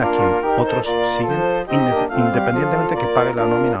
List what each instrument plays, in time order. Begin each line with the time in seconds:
0.00 bassoon A#3, saxophone D4, flute F4, clarinet A#4
0.42 bassoon D#3, saxophone D#4, flute G4
0.63 flute A4, clarinet C5
0.82 bassoon A#2, saxophone F4, flute A#4, clarinet D5
1.22 bassoon F3, flute A4, clarinet C5
1.66 bassoon C4, saxophone D#4, flute G4, clarinet D#5
1.89 bassoon A#3, saxophone D4
2.07 bassoon A3, saxophone C4, flute F4, clarinet F5
2.30 bassoon G3, flute G4
2.51 bassoon F3, saxophone F4, flute A4
2.92 bassoon A#3, flute A#4, clarinet D5
3.33 bassoon A#2, saxophone D4, flute F4, clarinet A#4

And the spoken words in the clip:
a quien otros siguen independientemente que pague la nómina